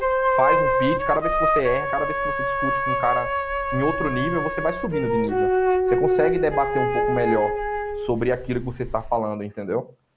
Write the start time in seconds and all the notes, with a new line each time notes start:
0.00 C5
0.98 C#5
1.20 D#5
1.63 C#5
4.91 A#4
5.27 F#4
6.50 G#4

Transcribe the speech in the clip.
faz um pitch, cada vez que você erra, cada vez que você discute com um cara em outro nível, você vai subindo de nível. Você consegue debater um pouco melhor sobre aquilo que você está falando, entendeu?